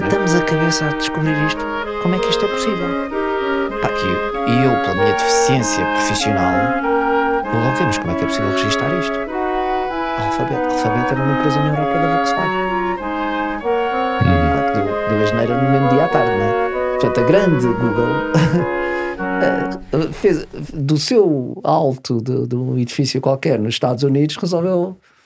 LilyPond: <<
  \new Staff \with { instrumentName = "flute" } { \time 4/4 \tempo 4 = 97 ais'2 c''8 cis''8 dis''4~ | dis''2. f''4 | g''4 gis''4 f''4 g''4 | gis''4 e''2 fis''4 |
gis''4 fis''4 gis''4 f''4 | ais''4 gis''4 fis''4 f''4 | dis''4 f''4 fis''8 f''8 dis''4 | cis''4 b'2 ais'4 | }
  \new Staff \with { instrumentName = "oboe" } { \time 4/4 g'2 gis'8 ais'8 c''4~ | c''4 ais'4 c''4 cis''4~ | cis''4 c''4 gis'4 ais'4 | c''4 cis''2 b'4~ |
b'4. cis''8 dis''4 cis''4~ | cis''4 c''4 cis''2 | c''4 cis''2~ cis''8 b'8~ | b'8 ais'4. gis'4 fis'4 | }
  \new Staff \with { instrumentName = "clarinet" } { \time 4/4 dis'2. gis'4~ | gis'4 g'4 gis'2 | ais'4 dis'4 cis'2 | dis'4 e'8 fis'8 gis'4 fis'4 |
e'4 dis'2 gis'4 | fis'8 f'8 dis'4 ais'4 gis'4~ | gis'2 fis'2~ | fis'8. e'16 dis'4 f'4 cis'4 | }
  \new Staff \with { instrumentName = "bassoon" } { \time 4/4 dis2 gis4. ais8 | c'8 cis'8 dis'8 cis'8 gis4 cis'4 | ais4 gis4 cis'8 c'8 ais4 | gis4 cis'2 dis'4 |
e'4 b4 c'4 cis'4 | fis4 gis4 ais8 c'8 cis'4 | gis4 cis'8 b8 ais4 b4 | fis4 gis4 cis4 fis4 | }
>>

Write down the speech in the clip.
matamos a cabeça a descobrir isto. Como é que isto é possível? Pá, e, eu- eu, pela minha deficiência profissional, vou logo ver, mas como é que é possível registar isto? Alphabet. Alphabet era uma empresa na Europa da Volkswagen. Uhum. Claro que deu, deu a geneira no mesmo dia à tarde, não é? Portanto, a grande Google fez do seu alto de, de um edifício qualquer nos Estados Unidos, resolveu